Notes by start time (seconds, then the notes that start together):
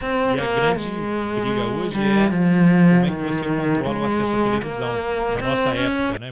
0.01 C4
0.38 A#3
0.76 G#3
1.93 G3
2.30 F3
3.07 D#3
3.85 G#3
4.62 A#3
5.40 C4
5.75 C#4